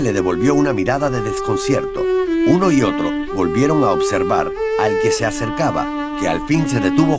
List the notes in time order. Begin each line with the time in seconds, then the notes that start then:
0.00 F#4
0.98 G4
1.95 F#4
2.27 E4
2.62 D4
3.27 G4
4.56 A4
5.19 D4
6.53 C#4